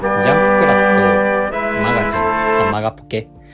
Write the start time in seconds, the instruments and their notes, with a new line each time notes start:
0.00 cello G3, trombone B3, oboe G4, trumpet D5
1.51 cello G#3, trombone E4, oboe B4, trumpet E5
2.13 cello A3, oboe A4, trumpet C5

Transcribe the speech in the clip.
ジャンププラスと、マガジン、あ、マガポケ